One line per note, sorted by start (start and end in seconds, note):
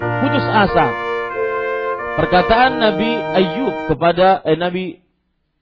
0.00 0.66 A#2
0.00 0.64 D4
0.00 0.64 F4
0.00 0.65 A#4
0.64 1.33 A#3
0.64 2.63 F4
0.64 1.30 A#4
0.64 1.30 D5
1.30 1.99 A3
1.30 1.95 C5
1.30 1.99 C5
1.97 2.65 A#3
1.97 3.94 A#4
1.97 2.63 D5
2.63 3.27 D#3
2.63 3.94 D#4
2.63 3.94 G5
3.27 3.93 D#4